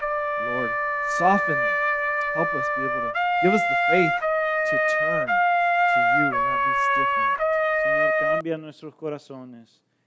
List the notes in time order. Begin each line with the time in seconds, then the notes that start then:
0.00 D5
3.14 F5
4.21 D#5
5.27 F5
6.32 C#5
7.38 D#5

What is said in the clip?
Lord, soften them. Help us be able to give us the faith to turn to you and not be stiff necked. Señor, cambia nuestros corazones,